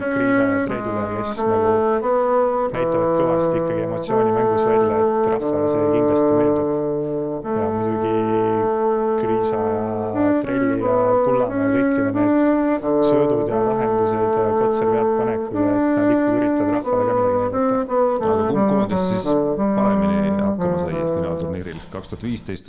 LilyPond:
\new Staff \with { instrumentName = "bassoon" } { \time 4/4 \tempo 4 = 89 cis'4 gis4 a4 b4 | e2 a2 | d2. a4~ | a2. d'8 cis'8 |
b4 cis'4 d'4 d4 | a2. d'4~ | d'4 b4 c'8 b8 a8 g8 | fis8 d8 g4. f8 e4 | }